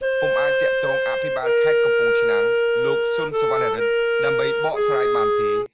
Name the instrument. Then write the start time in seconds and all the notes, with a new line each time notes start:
clarinet
0.01 C5
1.42 A#4
3.31 A4
3.77 A#4
4.73 G#4